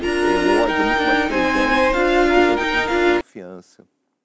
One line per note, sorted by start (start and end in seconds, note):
0.00 0.67 D4
0.00 0.64 F4
0.00 1.29 A#4
0.00 0.66 A#5
0.67 0.97 D#4
0.67 1.94 D#4
0.67 1.30 G5
0.97 1.29 D4
1.29 1.93 C4
1.29 2.26 C5
1.29 1.93 G#5
1.93 2.57 D4
1.93 2.58 F4
1.93 2.56 F5
2.28 3.21 A#4
2.56 2.89 D#4
2.56 2.87 G5
2.87 3.21 D4
2.87 3.21 F4
2.87 3.18 F5